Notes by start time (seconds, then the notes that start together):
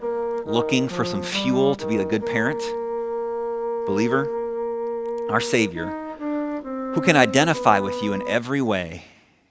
0.00 A#3
0.44 D#3
0.88 F3
1.32 G3
1.78 D#3
2.19 A#3
5.74 D#4
6.18 D4
6.63 C4
7.50 B3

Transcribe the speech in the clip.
looking for some fuel to be a good parent, believer, our Savior, who can identify with you in every way,